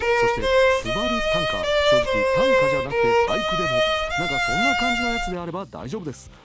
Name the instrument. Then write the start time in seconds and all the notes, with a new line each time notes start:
violin
0.00 A#4
0.41 C5
0.85 D#5
1.63 D5
2.04 C5
2.90 A#4
3.27 D#5
4.09 F5